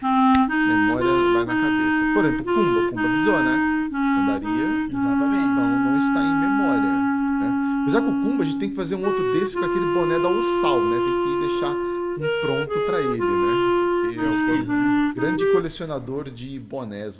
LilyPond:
\new Staff \with { instrumentName = "clarinet" } { \time 4/4 \tempo 4 = 123 c'4 dis'4 f'4 dis'4~ | dis'4 f'4 dis'2 | cis'4 dis'4 cis'2~ | cis'1~ |
cis'2~ cis'8 fis'4 f'8~ | f'1~ | f'4 ais'4 gis'4 f'4~ | f'4 dis'4 d'4 dis'8 g'8 | }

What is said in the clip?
memória vai na cabeça. Por exemplo, o Kumba, o Kumba avisou, né? Não daria, Exatamente. então não está em memória. Né? Apesar que o Kumba, a gente tem que fazer um outro desse com aquele boné da Ursal, né? Tem que deixar um pronto para ele, né? Porque é o né? grande colecionador de bonés.